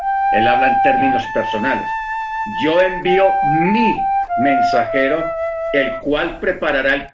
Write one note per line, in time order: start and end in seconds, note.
0.00 1.21 G5
1.21 3.03 A5
3.04 3.64 G5
3.64 3.94 A5
3.96 4.26 G5
4.28 4.83 F5
4.83 6.05 E5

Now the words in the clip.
él habla en términos personales. Yo envío mi mensajero el cual preparará el